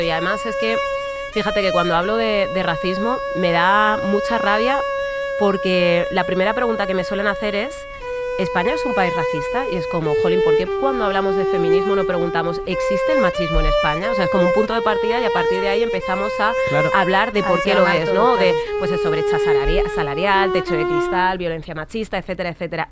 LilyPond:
\new Staff \with { instrumentName = "violin" } { \time 4/4 \tempo 4 = 90 cis''2 dis''4 cis''4~ | cis''1~ | cis''1 | b'2. a'4 |
g'2. c''4 | d''4 c''4 ais'2 | c''2 cis''8 c''8 ais'4 | gis'2~ gis'8 fis'8 f'4 | }